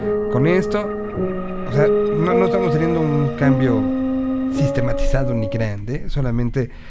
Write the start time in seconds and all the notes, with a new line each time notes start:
0.00 G#3
1.16 F#3
1.71 G#3
2.27 A#3
3.41 C4
4.55 C#4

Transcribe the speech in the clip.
con esto. O sea, no, no estamos teniendo un cambio sistematizado ni grande, solamente